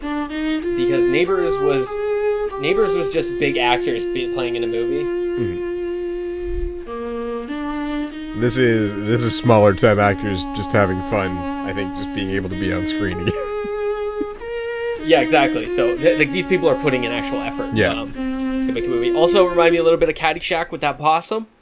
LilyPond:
\new Staff \with { instrumentName = "viola" } { \time 4/4 \tempo 4 = 96 d'8 dis'8 f'4 g'4 gis'4 | g'4 f'2.~ | f'2. ais4 | d'4 dis'2. |
cis'1 | dis'4 gis'2 ais'4 | dis'4 f'8 dis'8 cis'2~ | cis'4 c'4 f'2 | }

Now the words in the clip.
because Neighbors was Neighbors was just big actors be, playing in a movie. This is this is smaller time actors just having fun. I think just being able to be on screen again. Yeah, exactly. So th- like these people are putting in actual effort. Yeah. Um, to make a movie. Also, remind me a little bit of Caddyshack with that possum.